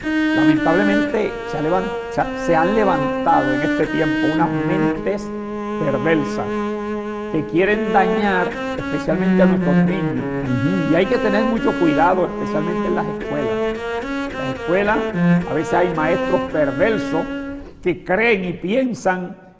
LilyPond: \new Staff \with { instrumentName = "cello" } { \time 4/4 \tempo 4 = 109 dis'4 d'4 ais2 | c'2 d'4 dis'4 | dis4 gis2.~ | gis2 a4 ais8 c'8 |
cis'8 fis4 f8 dis8 cis8 cis'4 | c'4 cis'4 gis2 | a4 ais8 cis'8 c'8 ais8 a8 f8 | ais4 c'4 cis'2 | }